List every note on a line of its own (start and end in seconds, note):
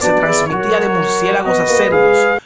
0.00 0.49 B3
0.00 0.25 D4
0.00 0.24 F#4
0.00 0.46 D5
0.24 0.49 E4
0.24 0.47 G#4
0.46 1.44 F#3
0.46 1.89 F#4
0.46 1.45 A#4
0.46 1.41 C#5
1.44 1.67 B3
1.44 2.39 B4
1.44 1.91 D#5
1.67 1.91 A#3
1.89 2.39 G#3
1.89 2.37 G#4
1.89 2.39 F5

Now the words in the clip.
se transmitía de murciélagos a cerdos,